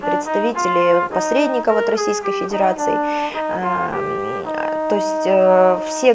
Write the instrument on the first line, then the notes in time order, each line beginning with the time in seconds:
trombone
0.01 D4
0.25 D#4
0.55 F4
1.11 D#4
1.68 A#4
1.96 G#4
2.22 G4
2.52 D#4
2.77 D4
3.33 D#4
3.62 F4
3.92 G4
4.44 D#4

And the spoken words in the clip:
представители посредников от Российской Федерации, эм, то есть э, все